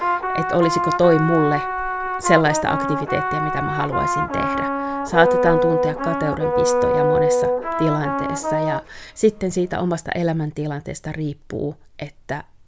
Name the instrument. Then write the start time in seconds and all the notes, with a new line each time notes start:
trombone
0.00 F4
0.22 F#4
0.60 F4
1.02 F#4
2.23 F4
2.48 D#4
2.65 C#4
3.07 F#4
3.92 F4
4.29 C#4
5.13 B3
5.98 C#4
6.39 B3
7.62 E4
8.01 C#4
8.42 D#4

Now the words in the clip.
että olisiko toi mulle sellaista aktiviteettia, mitä mä haluaisin tehdä. Saatetaan tuntea kateudenpistoja monessa tilanteessa ja sitten siitä omasta elämäntilanteesta riippuu, että